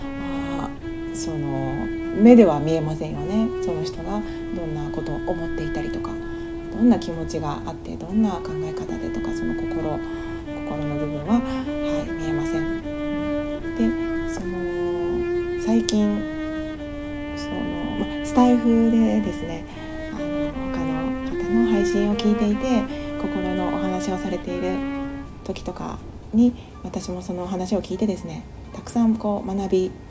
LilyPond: \new Staff \with { instrumentName = "viola" } { \time 4/4 \tempo 4 = 76 cis'4 e'2. | fis'4 e'2.~ | e'2~ e'16 fis'4 e'8.~ | e'4~ e'16 d'4 c'8 d'8 e'8.~ |
e'16 d'4 e'4 f'4.~ f'16~ | f'16 dis'4 d'2~ d'8.~ | d'4 dis'8 d'8 c'4 f'4 | ais8 c'8 d'2 cis'4 | }